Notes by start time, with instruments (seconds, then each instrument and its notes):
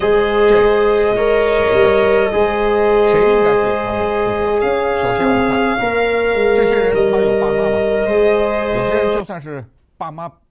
0.00 tuba G#3, trombone G#4, viola C5, violin D#5
1.15 trombone A#4, viola C#5
1.73 tuba G3
2.32 tuba G#3, trombone G#4, viola C5
4.60 tuba C#4, viola C#5, violin F5
5.18 tuba C4
5.78 tuba A#3, trombone A#4
6.34 tuba G#3
6.92 tuba G3, violin D#5
8.06 tuba G#3, trombone G#4, viola C5